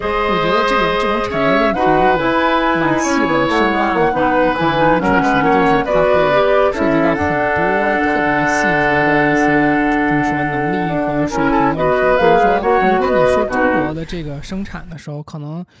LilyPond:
<<
  \new Staff \with { instrumentName = "flute" } { \time 4/4 \tempo 4 = 138 dis''2. e''4 | fis''4 gis''2. | fis''2~ fis''8 gis''4 fis''8~ | fis''4. d''2 e''8~ |
e''8 fis''2.~ fis''8~ | fis''1~ | fis''2 gis''4 dis''4 | f''4 fis''4 dis''4 b'4 | }
  \new Staff \with { instrumentName = "oboe" } { \time 4/4 c''2. cis''4 | b'2. cis''4~ | cis''4. b'2 ais'8 | b'8 cis''4 b'2 a'8~ |
a'1~ | a'1~ | a'2 ais'8 a'8 b'4~ | b'4 cis''4 b'4 fis'4 | }
  \new Staff \with { instrumentName = "clarinet" } { \time 4/4 gis'1 | fis'4 e'2.~ | e'4. dis'4 e'8 dis'8 cis'8~ | cis'4. fis'4 g'4 e'8~ |
e'8 d'2.~ d'8~ | d'1~ | d'2 e'4 fis'4 | gis'4 fis'2 dis'4 | }
  \new Staff \with { instrumentName = "bassoon" } { \time 4/4 gis2. cis'4 | dis'4 e'4. dis'8 cis'8 b8 | a8 gis8 ais8 b4 e4 fis8 | gis8 ais4 b2 cis'8~ |
cis'8 d'2 d4.~ | d1~ | d4 d'4 cis'4 b4 | ais8 gis8 ais8 fis8 b4 b,4 | }
>>